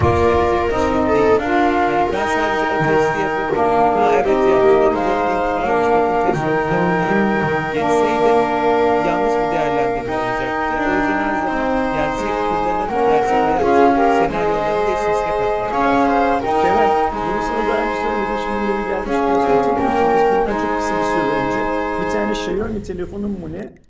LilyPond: <<
  \new Staff \with { instrumentName = "flute" } { \time 4/4 \tempo 4 = 85 d''4 dis''4 f''4 g''4~ | g''4 f''4 dis''4 f''4~ | f''4 g''2 f''4~ | f''2~ f''16 g''4.~ g''16~ |
g''4~ g''16 gis''4 fis''4 f''8.~ | f''16 dis''2 f''4 g''8.~ | g''16 gis''2~ gis''8. f''4 | g''4 gis''2. | }
  \new Staff \with { instrumentName = "viola" } { \time 4/4 ais'4. a'8 ais'2~ | ais'4. gis'8 g'4 c''4 | ais'1~ | ais'1~ |
ais'16 c''2 ais'4 gis'8 ais'16~ | ais'16 c''2 cis''8 c''8 ais'8.~ | ais'16 c''2~ c''8. gis'4 | ais'4 c''2. | }
  \new Staff \with { instrumentName = "saxophone" } { \time 4/4 f'4 dis'4 f'4 dis'4~ | dis'4 d'4 dis'2 | d'4 dis'2 d'4~ | d'2~ d'16 dis'4.~ dis'16~ |
dis'2~ dis'16 cis'8 dis'8 f'8 g'16~ | g'16 gis'2. dis'8.~ | dis'2. cis'4~ | cis'4 dis'2. | }
  \new Staff \with { instrumentName = "double bass" } { \time 4/4 ais4 c'4 d'4 dis'4 | dis4 ais4 c'8 ais8 gis4 | ais4 dis8 f8 g8 dis8 ais4~ | ais2~ ais16 dis'4 d'8.~ |
d'16 c'4 gis4 ais8 c'8 cis'8.~ | cis'16 gis2 cis'4 dis'8.~ | dis'16 gis2~ gis8. cis'8 c'8 | ais4 gis2. | }
>>